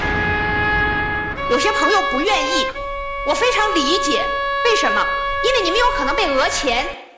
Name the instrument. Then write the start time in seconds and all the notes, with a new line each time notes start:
oboe
0.00 G#4
1.36 C#5
2.26 C5
2.74 C#5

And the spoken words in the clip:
有些朋友不愿意，我非常理解。为什么？因为你们有可能被讹钱，